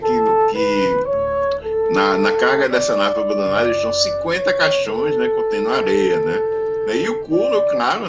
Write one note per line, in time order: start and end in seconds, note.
0.01 0.54 A4
0.54 1.04 B4
1.04 1.58 C#5
1.62 2.70 A4
2.70 4.32 D5
4.33 4.86 C#5
4.86 7.29 A4
7.31 7.85 D5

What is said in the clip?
que, que na, na carga dessa nave abandonada estão 50 caixões, né, contendo areia, né? E o Culo, claro,